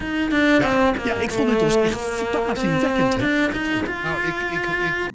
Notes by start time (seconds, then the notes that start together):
0.00 D#4
0.31 D4
0.62 C4
0.97 A#3
1.29 A3
1.91 A#3
2.56 C4
3.19 D4
3.52 D#4
3.86 F4